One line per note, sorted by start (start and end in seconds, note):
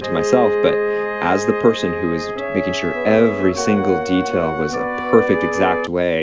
0.00 2.34 G#3
0.00 3.53 G#4
0.00 2.35 C5
0.00 2.36 D#5
2.35 2.93 C#4
2.35 4.71 C#5
2.35 3.53 E5
2.93 3.51 B3
3.54 4.70 A#3
3.54 5.31 F#4
3.54 4.72 F#5
4.70 5.87 B3
4.70 5.87 B4
4.70 5.87 D5
5.31 5.87 G#4